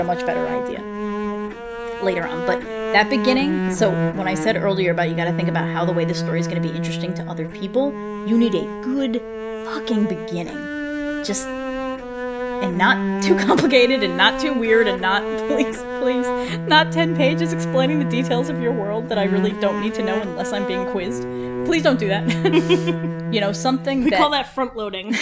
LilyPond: \new Staff \with { instrumentName = "cello" } { \time 4/4 \tempo 4 = 80 b4 gis4 ais4 b8 a8 | gis8 fis8 e8 dis8 e2~ | e2 gis2 | a2 d'4 c'4 |
b4 g4 c'4. b8 | a4 b4 e2~ | e4. fis8 gis8 a8 b4 | b,4 e2. | }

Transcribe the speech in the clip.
a much better idea later on. But that beginning, so when I said earlier about you got to think about how the way the story is going to be interesting to other people, you need a good fucking beginning. Just and not too complicated and not too weird and not please please not 10 pages explaining the details of your world that I really don't need to know unless I'm being quizzed. Please don't do that. you know, something we that call that front loading.